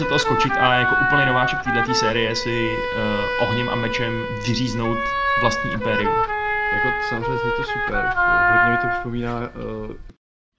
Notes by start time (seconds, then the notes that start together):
0.00 B4
0.23 A4
0.48 G4
0.69 F#4
1.65 G4
1.86 A4
2.14 B4
4.82 C#5
5.80 B4
6.03 A4
6.27 G#4
7.20 A#4
7.66 G#4
7.92 F#4
8.14 F4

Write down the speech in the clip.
do toho skočit a jako úplný nováček této série si uh, ohněm a mečem vyříznout vlastní impérium? Jako samozřejmě zní to super. Hodně mi to připomíná uh,